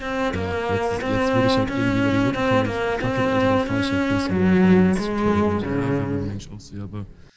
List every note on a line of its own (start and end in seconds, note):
0.00 0.33 C4
0.34 1.00 A#3
1.01 1.67 C4
1.68 2.34 C#4
2.34 2.65 C4
2.65 2.98 A#3
3.01 3.66 C4
3.66 4.30 C#4
4.30 4.96 F#3
4.98 5.62 G#3
5.62 6.28 C#3